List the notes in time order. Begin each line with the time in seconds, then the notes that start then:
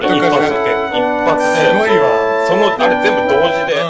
0.00 D4 F#4 A4 F#5
0.47 C#4 E4
0.90 B3 D4 B4
1.39 G5
1.84 A3 E4 C#5 A5
2.75 B3 B4 G5
2.82 D4
3.23 C#4 E4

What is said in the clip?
かじゃなくて。一発で。すごいわ。そのあれ全部同時でうん。